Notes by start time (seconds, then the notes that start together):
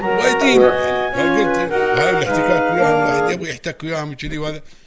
0.00 F#3 F#4 A#4 A#5
0.56 B3 D#5 G#5
1.12 C#4 F4 C#5
1.43 B4
1.68 D#4 F#4 A#4 F#5
2.24 G#3 D#4 B4 F5
2.75 A#3 D4 A#4
3.06 G#4